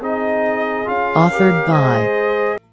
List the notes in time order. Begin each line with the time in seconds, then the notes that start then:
0.00 C4 D#4 G#4 D#5
0.85 C#4 F4 F5
1.29 G4 A#4
1.69 G#3 G#4 C5 D#5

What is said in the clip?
Authored by